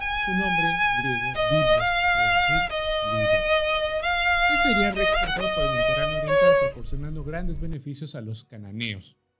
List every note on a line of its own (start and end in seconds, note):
0.00 1.34 G#5
1.35 1.79 D#5
1.79 2.69 F5
2.70 4.02 D#5
4.02 4.91 F5
4.96 5.14 D#5
5.14 5.25 F5
5.26 5.38 F#5
5.40 6.27 D#5
6.27 6.72 C#5